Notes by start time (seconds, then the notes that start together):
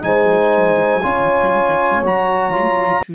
0.00 G#3 D#4 C5 G#5
1.02 C#4 F4 C#5
2.01 F#3 F#4 A#5
2.51 F4